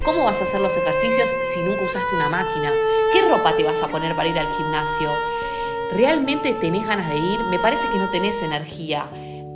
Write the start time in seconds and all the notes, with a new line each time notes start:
0.02 C5
1.93 B4
2.32 A4
3.90 A#4
6.23 A4
7.01 A#4